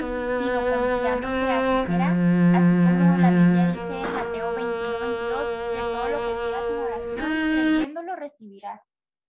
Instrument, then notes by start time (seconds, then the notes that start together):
cello
0.00 B3
1.22 C4
1.87 F3
3.74 A#3
7.19 D#4